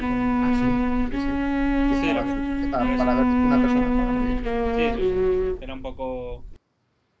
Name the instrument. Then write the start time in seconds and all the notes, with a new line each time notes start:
viola
0.00 B3
1.12 C#4
2.78 B3
4.44 A#3
4.98 F#3